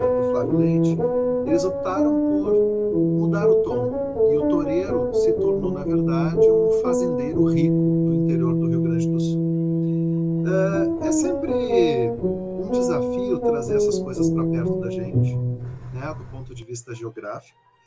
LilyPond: \new Staff \with { instrumentName = "tuba" } { \time 4/4 \tempo 4 = 123 b4 e4 b4 cis'4 | d'4 gis4 e4 a8 b8 | cis'8 a8 d'8 cis'8 b8 a8 g8 fis8 | e4 a4 b4 e4~ |
e1~ | e2 e'8 dis'8 cis'8 b8 | ais4 fis4 b4. ais8 | gis8 fis8 e4 fis4 b,4 | }